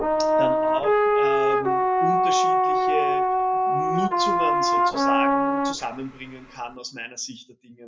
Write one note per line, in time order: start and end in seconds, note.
0.00 0.82 D#4
0.83 1.64 G#4
1.64 4.10 F#4
4.10 4.92 F4
4.94 5.76 C#4